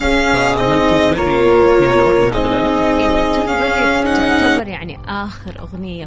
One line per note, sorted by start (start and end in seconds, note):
0.00 0.56 C#4
0.00 1.16 G#4
0.00 0.55 F5
0.56 1.15 C4
0.56 1.16 D#4
0.56 1.14 D#5
1.16 2.31 A#3
1.16 2.30 F4
1.16 2.31 A#4
1.16 2.31 C#5
2.30 3.46 C4
2.30 3.45 D#4
2.30 4.60 G#4
2.30 3.46 D#5
3.45 4.03 C#4
3.45 4.60 C#4
3.45 4.04 F5
4.03 4.60 D#4
4.03 4.60 F#5